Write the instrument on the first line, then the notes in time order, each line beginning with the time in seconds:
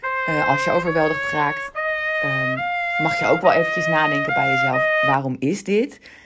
trumpet
0.02 C5
0.84 C#5
1.74 D#5
2.56 F5
3.43 D#5
4.28 F5
4.72 D#5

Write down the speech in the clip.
uh, als je overweldigd raakt, um, mag je ook wel eventjes nadenken bij jezelf: waarom is dit?